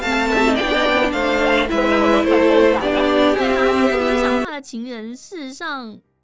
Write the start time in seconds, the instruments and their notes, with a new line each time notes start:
0.00 cello A3, viola C4, violin F5 A5
0.31 violin E5
0.53 cello B3, violin D5 G5
0.60 viola D4
1.11 cello A3, violin C5 F5
1.67 cello G#3, viola E4, violin B4 E5
2.23 cello A3, violin A4 C5
2.80 cello B3, viola D4, violin G4 D5
3.36 viola C4, cello C4, violin E5
3.90 cello B3, viola B3